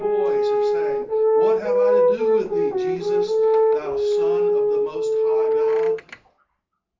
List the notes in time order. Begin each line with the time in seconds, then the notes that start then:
0.00 G#4
1.08 A4
1.64 B4
2.17 A4
2.48 G#4
2.71 F#4
3.00 G#4
3.27 A4
3.82 G#4
4.92 A4